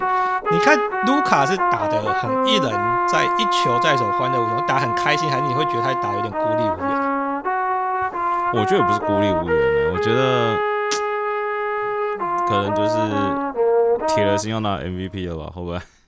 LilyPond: \new Staff \with { instrumentName = "trombone" } { \time 4/4 \tempo 4 = 133 fis'4 gis'4 fis'4. f'8 | dis'8 fis'8 c'4 f'2~ | f'1~ | f'2 dis'4 cis'4~ |
cis'8 fis'4. f'4 fis'8 f'8 | dis'4 ais'4 gis'2~ | gis'2. f'4 | dis'4 cis'4 ais4 dis'4 | }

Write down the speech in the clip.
你看卢卡是打的很一人在一球在手，欢乐无穷，打很开心，还是你会觉得他打有点孤立无援呢？我觉得也不是孤立无援呢，我觉得可能就是 铁了心要拿 MVP 了吧，会不会？